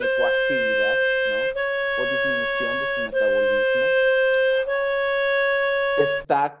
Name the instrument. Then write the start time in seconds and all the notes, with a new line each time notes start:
clarinet
0.00 C5
1.54 C#5
3.12 C5
4.66 C#5